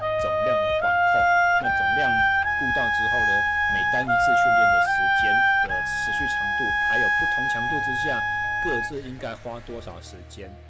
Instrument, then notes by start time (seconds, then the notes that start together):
clarinet
0.00 D#5
0.81 F5
1.62 G5
2.43 G#5
4.06 F5
4.85 G5
5.68 G#5